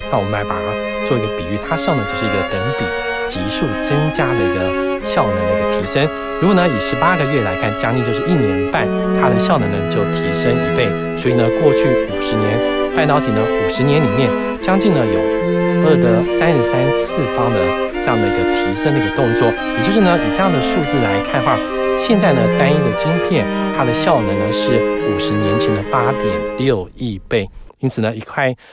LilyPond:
<<
  \new Staff \with { instrumentName = "violin" } { \time 4/4 \tempo 4 = 72 dis''2 f''4 fis''4 | gis''2 dis''4 e''4~ | e''2~ e''8 dis''4 e''8~ | e''4. c''4 d''4 e''8~ |
e''4. c''2 d''8~ | d''8 dis''4 f''4 g''4.~ | g''8 f''4 dis''4. d''4 | dis''4 c''4 cis''4 c''4 | }
  \new Staff \with { instrumentName = "violin" } { \time 4/4 c''2 cis''2 | dis''4 cis''4 c''4 cis''4~ | cis''4. gis'4 fis'4 gis'8~ | gis'4. a'4 g'4. |
a'8 b'4 a'2 ais'8~ | ais'8 c''4 ais'2 dis''8~ | dis''4 d''4 c''4. ais'16 gis'16 | ais'4. gis'4 g'8 gis'4 | }
  \new Staff \with { instrumentName = "viola" } { \time 4/4 gis'2. ais'4 | dis'4 f'8 fis'8 gis'2~ | gis'4. cis'4 a4 b8~ | b4. e'4 d'4 c'8~ |
c'8 b4 e'4 f'4.~ | f'8 g'4 f'4 dis'8 f'8 dis'8 | d'8 c'8 d'8 dis'8 g'8 gis'4 g'16 f'16 | dis'1 | }
  \new Staff \with { instrumentName = "cello" } { \time 4/4 gis2 cis'8 c'8 ais4 | c'4 cis'4 gis4 cis'4~ | cis'2~ cis'8 fis4 e8~ | e4. a4 b4 c'8~ |
c'8 gis4 a4 f4 ais8~ | ais8 c'4 d'4 dis'8 d'8 c'8 | ais8 a8 b8 c'4 f4 ais8 | g8 dis8 gis4 dis4 gis4 | }
>>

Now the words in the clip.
那我们来把它做一个比喻，它上呢就是一个等比级数增加的一个效能的一个提升。如果呢以十八个月来看，将近就是一年半，它的效能呢就提升一倍。所以呢，过去五十年半导体呢，五十年里面将近呢有。二的三十三次方的这样的一个提升的一个动作，也就是呢，以这样的数字来看的话，现在呢，单一的晶片它的效能呢是五十年前的八点六亿倍。因此呢，一块